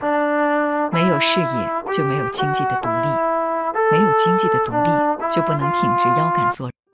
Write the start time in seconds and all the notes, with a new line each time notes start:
0.01 D4
0.92 E4
1.87 G4
2.37 F#4
2.83 E4
3.74 A4
4.71 D4
5.20 E4
5.61 F4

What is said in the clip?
没有事业就没有经济的独立，没有经济的独立就不能挺直腰杆做，